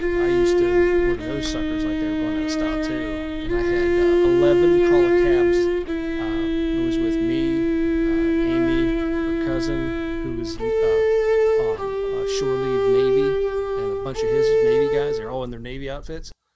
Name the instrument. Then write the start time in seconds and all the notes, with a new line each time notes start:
viola
0.00 F4
1.18 D#4
3.49 F4
5.87 E4
10.59 A4
11.77 G4
14.14 A4